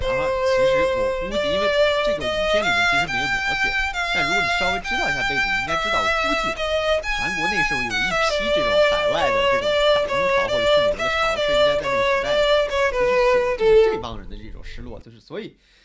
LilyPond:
\new Staff \with { instrumentName = "violin" } { \time 4/4 \tempo 4 = 137 c''2. d''4~ | d''4 dis''4 f''4 g''4~ | g''4 f''2 g''4~ | g''4 e''2 dis''4 |
gis''2 fis''8 e''8 d''4~ | d''4 cis''4 d''4 cis''4 | d''4 e''4 d''4 cis''4 | d''4 cis''8 b'4. a'4 | }